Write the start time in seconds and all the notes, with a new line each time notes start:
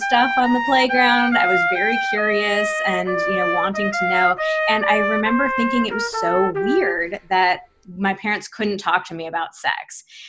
0.00 G5
0.42 A#5
0.88 G5
1.31 F5
1.75 G5
2.17 D#5
3.06 D5
3.74 D#5
3.92 F5
4.37 D#5
4.80 D5
5.24 C5
5.90 A#4
6.13 A4
6.54 G4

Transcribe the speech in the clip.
stuff on the playground. I was very curious and, you know, wanting to know. And I remember thinking it was so weird that my parents couldn't talk to me about sex.